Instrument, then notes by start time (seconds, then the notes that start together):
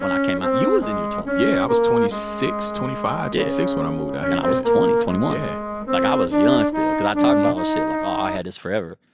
bassoon
0.00 C#4
0.42 C4
0.80 G#3
1.25 C#4
1.67 A#3
2.10 G#3
3.35 C#3
4.20 C#4
4.41 C4
4.63 A#3
5.06 G#3
5.86 C4
6.31 D4
6.72 D#4
7.14 D4
7.55 D#4